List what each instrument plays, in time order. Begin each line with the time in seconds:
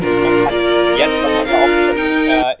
0.00 cello A#2, viola D4, violin F4 A#4
0.48 cello A#3, viola F4, violin A#4 D5
0.96 cello C4, viola D#4, violin D#5
1.24 violin A4
1.44 cello D4, viola F4, violin A#4 F5
1.95 viola D#4, cello D#4, violin G5